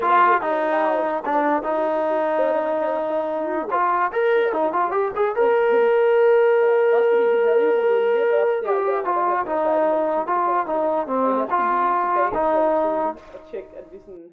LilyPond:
\new Staff \with { instrumentName = "trombone" } { \time 4/4 \tempo 4 = 146 f'4 dis'2 d'4 | dis'1~ | dis'4 f'4 ais'4 dis'8 f'8 | g'8 gis'8 ais'2.~ |
ais'1~ | ais'4 g'4 f'4 dis'4~ | dis'4 f'4 dis'4 c'4 | f'2 dis'2 | }